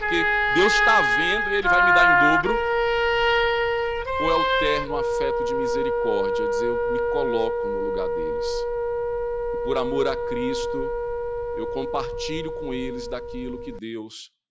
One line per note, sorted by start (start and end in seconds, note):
0.00 1.62 G#4
1.63 2.44 F4
2.44 4.05 A#4
4.05 4.86 C5
4.86 13.78 A#4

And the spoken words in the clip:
porque Deus está vendo e Ele vai me dar em dobro. Ou é o terno afeto de misericórdia, dizer, eu me coloco no lugar deles. E por amor a Cristo, eu compartilho com eles daquilo que Deus